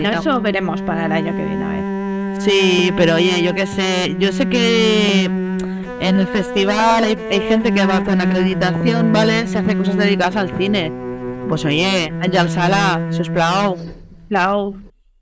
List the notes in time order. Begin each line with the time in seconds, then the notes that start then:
0.00 G3
4.04 F#3
5.85 B3
7.17 A3
7.60 G3
8.06 F#3
8.51 E3
9.42 F#3
10.29 B2
12.07 E3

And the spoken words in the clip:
Bueno, eso veremos para el año que viene, a ver. Sí, pero oye, yo qué sé, yo sé que en el festival hay, hay gente que va con acreditación, ¿vale? Se hace cosas dedicadas al cine. Pues oye, Ángel Sala, si us plau, Clau,